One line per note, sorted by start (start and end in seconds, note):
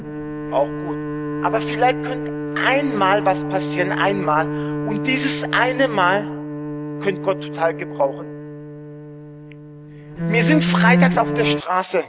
0.00 10.16 D3
10.17 10.65 E3
10.65 11.13 F3
11.13 11.60 D3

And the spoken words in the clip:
auch gut. Aber vielleicht könnte einmal was passieren, einmal. Und dieses eine Mal könnte Gott total gebrauchen. Wir sind freitags auf der Straße.